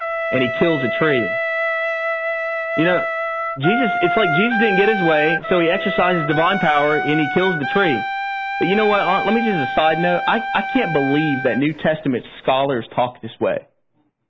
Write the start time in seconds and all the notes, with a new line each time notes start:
0.00 E5
3.62 F5
4.49 G5
5.42 E5
6.29 F#5
7.61 G5